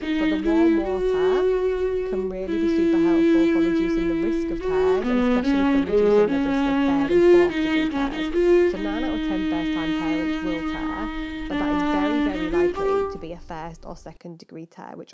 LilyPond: \new Staff \with { instrumentName = "viola" } { \time 4/4 \tempo 4 = 146 dis'4 e'4 fis'2~ | fis'2 e'2~ | e'2.~ e'16 fis'8.~ | fis'16 b4 cis'4 gis4 cis'8.~ |
cis'4~ cis'16 f'4 dis'4 cis'8 dis'16~ | dis'16 f'4 dis'2~ dis'8.~ | dis'1 | d'2 dis'8 f'8 g'4 | }